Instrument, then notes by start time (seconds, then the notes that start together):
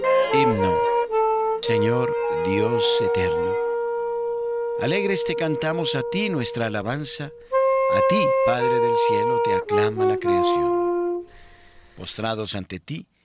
saxophone
0.00 C5
0.28 A4
0.56 A#4
1.07 A4
1.60 A#4
7.50 C5
8.56 A#4
9.66 G#4
9.93 F#4
10.19 F4